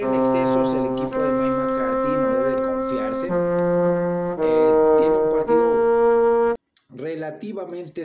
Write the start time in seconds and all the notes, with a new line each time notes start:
0.00 C3
1.10 C4
3.28 F3
4.36 D#3
5.46 A#3